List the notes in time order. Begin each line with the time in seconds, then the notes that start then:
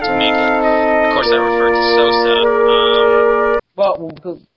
0.00 C4 D#4 A4 F5
0.63 D#5
1.20 A#3 F4 A#4 D5
2.38 G#4 D5
2.44 A#4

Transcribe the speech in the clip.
to make it. Of course, I refer to Sosa. Um, Well, who-